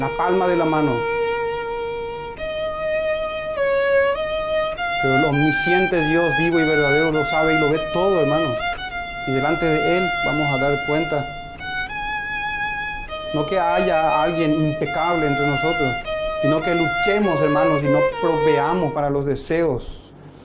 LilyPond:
\new Staff \with { instrumentName = "violin" } { \time 4/4 \tempo 4 = 101 ais'1 | dis''2 cis''4 dis''4 | f''4 g''4 gis''4 fis''4 | f''4 dis''4. f''16 fis''16 f''4~ |
f''2.~ f''8 fis''8 | gis''2 dis''2~ | dis''4 f''2 dis''4 | f''4 cis''4 c''8 ais'4. | }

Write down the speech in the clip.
la palma de la mano. Pero el omnisciente Dios vivo y verdadero lo sabe y lo ve todo, hermanos. Y delante de Él vamos a dar cuenta. No que haya alguien impecable entre nosotros, sino que luchemos, hermanos, y no proveamos para los deseos